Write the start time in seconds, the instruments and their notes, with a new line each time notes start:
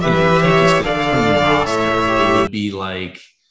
0.00 cello E3, viola G4, violin B4 E5
0.42 violin C#5
0.83 cello D3, viola A4, violin D5 F5
1.65 cello A2, violin C#5 E5
2.07 viola G4